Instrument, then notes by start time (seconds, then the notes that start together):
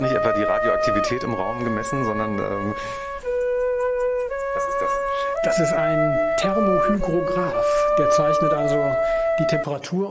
flute
0.00 D#5
1.07 C#5
3.22 B4
4.29 C#5
5.35 E5
6.41 D5
6.98 C#5
7.51 D5
8.57 E5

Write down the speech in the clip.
nicht etwa die Radioaktivität im Raum gemessen, sondern ähm, was ist das? Das ist ein Thermohygrograph. Der zeichnet also die Temperatur